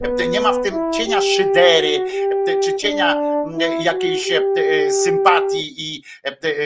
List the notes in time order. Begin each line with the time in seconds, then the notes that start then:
0.00 B3
0.70 E4
1.04 G4
1.75 F#4
2.10 G4
2.82 D4
3.52 E4
3.89 F#4
4.22 G4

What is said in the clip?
nie ma w tym cienia szydery, czy cienia jakiejś e, sympatii i e,